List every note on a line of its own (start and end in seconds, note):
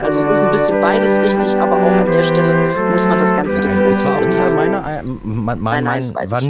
0.00 0.69 D3
0.00 1.36 D4
0.00 0.69 F#4
0.00 0.70 D5
0.69 1.71 G3
0.69 1.37 G4
0.69 1.34 B4
1.34 2.74 B3
1.34 2.06 D4
1.34 2.03 G4
1.71 2.06 F#3
2.06 2.75 E3
2.06 2.75 G4
2.06 3.45 C5
2.74 3.44 F#3
2.74 3.43 A3
2.74 3.44 A4
3.44 4.15 G3
3.44 4.13 B3
3.44 4.83 G4
3.44 4.13 B4
4.13 4.84 C3
4.13 4.83 E4
4.13 4.82 A4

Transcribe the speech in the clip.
Also es ist ein bisschen beides richtig, aber auch an der Stelle muss man das Ganze ja, differenziert Es war auch nicht an meiner, äh, mein, mein, nein, nein, war